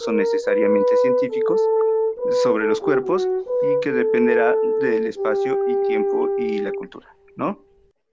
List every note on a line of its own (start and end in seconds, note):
0.00 0.43 A#4
0.43 1.29 B4
1.29 2.15 A4
2.17 2.58 B4
2.58 2.80 A4
2.81 3.02 G4
3.02 3.45 F#4
3.46 3.86 B4
3.86 5.15 A4
5.15 6.88 G4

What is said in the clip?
son necesariamente científicos sobre los cuerpos y que dependerá del espacio y tiempo y la cultura, ¿no?